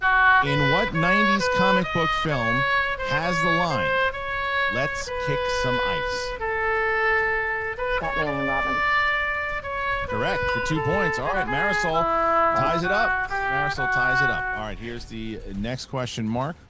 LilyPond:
\new Staff \with { instrumentName = "oboe" } { \time 4/4 \tempo 4 = 131 fis'4 b'4 cis''4 b'4 | dis''4 cis''4. c''8 cis''4 | c''4 cis''2 b'4~ | b'2 a'2~ |
a'4 b'8 cis''8 d''2~ | d''4 cis''4 b'4. a'8~ | a'8 gis'16 fis'16 gis'4 e'2 | fis'4 g'4 fis'2 | }